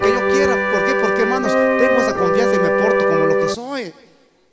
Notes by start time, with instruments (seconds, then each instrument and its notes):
0.00 tuba G3, trombone G4, horn B4, trumpet D5
1.41 tuba C4, horn C5, trumpet D#5
2.14 tuba G3, horn B4, trumpet D5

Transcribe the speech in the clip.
que yo quiera. ¿Por qué? Porque hermanos, tengo esa confianza y me porto como lo que soy.